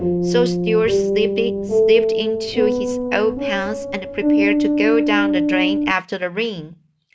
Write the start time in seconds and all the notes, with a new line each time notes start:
0.00 F3
0.85 G3
1.68 A3
2.55 B3
3.36 C#4
4.21 D4